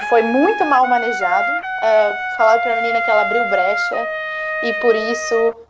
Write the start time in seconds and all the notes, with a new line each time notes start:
0.00 G#5
0.82 F#5
1.20 F5
1.62 F#5
2.39 F5
3.93 D#5